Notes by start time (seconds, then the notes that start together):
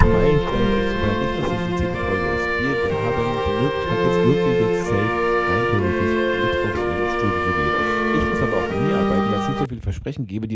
0.00 F3 F4 A4 C5
0.45 G3 A#4
0.94 A3 C5
1.46 F3
1.93 A#3 D5
2.43 A#4
2.89 D#3 G4 C5
3.84 F3 F4 A4
4.84 A#3 A#4 D5
5.77 A3 C5
6.75 A#3 A#4 D5
7.76 A3
8.70 G3 G4 D#5